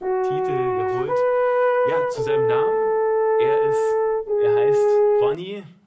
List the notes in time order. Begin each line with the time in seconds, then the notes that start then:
0.00 F#4
1.07 B4
2.15 A4
4.27 G#4